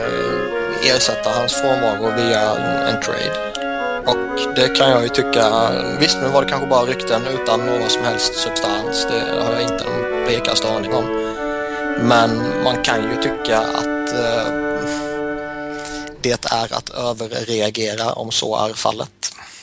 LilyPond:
<<
  \new Staff \with { instrumentName = "clarinet" } { \time 4/4 \tempo 4 = 119 cis''2 dis''4 f''4 | fis''4 f''4 dis''4 f''4 | fis''2 f''4 fis''4~ | fis''4. cis''4 d''16 dis''16 e''8 fis''8~ |
fis''8 gis''4 fis''4 e''4 d''8~ | d''8 e''8 d''8 cis''4 fis''4.~ | fis''8 g''2 fis''4.~ | fis''1 | }
  \new Staff \with { instrumentName = "clarinet" } { \time 4/4 gis'4 ais'8 cis''4 c''8 cis''4 | dis''4 cis''4 c''4 cis''4 | fis'8 gis'8 ais'4 gis'4 ais'4~ | ais'2~ ais'8 b'4.~ |
b'4. cis''2 b'8~ | b'4. a'2~ a'8~ | a'8 b'4 a'2~ a'8~ | a'1 | }
  \new Staff \with { instrumentName = "cello" } { \time 4/4 f'2 gis'2~ | gis'1 | cis'1~ | cis'4. fis'2~ fis'8~ |
fis'8 e'4 cis'2 fis'8~ | fis'8 e'2 d'4.~ | d'4. e'4 d'4.~ | d'1 | }
  \new Staff \with { instrumentName = "bassoon" } { \time 4/4 cis'8 c'8 ais4 gis4 cis'4 | c'4 cis'4 gis4 cis'8 b8 | ais8 b8 cis'4 cis4 fis4~ | fis2~ fis8 b8 cis'8 dis'8~ |
dis'8 e'4 ais2 b8 | a8 gis4 a4 d'4 cis'8~ | cis'8 b4 cis'4 d'4.~ | d'8 d2.~ d8 | }
>>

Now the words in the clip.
eh, ersätta hans frånvaro via en trade. Och det kan jag ju tycka, visst nu var det kanske bara rykten utan någon som helst substans, det har jag inte den blekaste aning om. Men man kan ju tycka att eh, det är att överreagera om så är fallet.